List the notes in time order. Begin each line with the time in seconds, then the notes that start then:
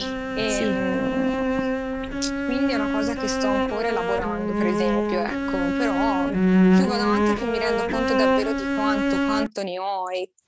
0.00 C4
2.11 C#4
3.16 C4
3.69 A#3
4.22 G#3
5.30 C#4
6.33 F#3
6.84 G#3
7.37 A#3
7.91 C4
8.42 C#4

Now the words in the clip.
E, sì. mh, quindi è una cosa che sto ancora elaborando, per esempio, ecco, però più vado avanti più mi rendo conto davvero di quanto, quanto ne ho e